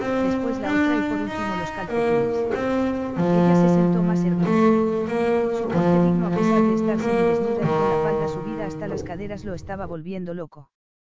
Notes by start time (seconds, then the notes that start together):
0.00 C4
0.63 D4
1.27 D#4
1.88 A#3
2.54 C4
3.17 F3
4.45 A3
5.07 A#3
5.73 F3
6.36 A3
7.00 A#3
7.63 D#3